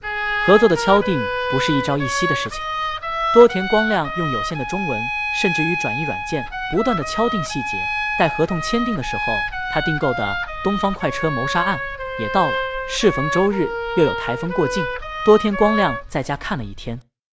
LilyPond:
\new Staff \with { instrumentName = "oboe" } { \time 4/4 \tempo 4 = 120 gis'4. ais'8 b'2 | cis''4 dis''4 e''4 fis''4 | dis''4 gis''2.~ | gis''4 fis''8 e''8 dis''4 gis''4~ |
gis''4 dis''4 gis''4 fis''4 | f''4 dis''4 cis''2 | c''2 cis''4 ais'4~ | ais'4 b'4 dis''4 cis''4 | }